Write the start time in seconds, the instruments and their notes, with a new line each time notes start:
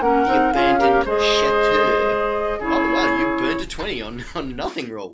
0.00 bassoon A#3, clarinet C#4, oboe A#4, flute F#5
0.27 bassoon C4, clarinet D#4
0.52 bassoon C#4, clarinet F4, oboe G#4, flute F5
0.79 clarinet G4, oboe A#4
1.04 bassoon G#3, clarinet G#4, oboe C5, flute D#5
2.59 bassoon C#3, clarinet E4, oboe G#4, flute C#5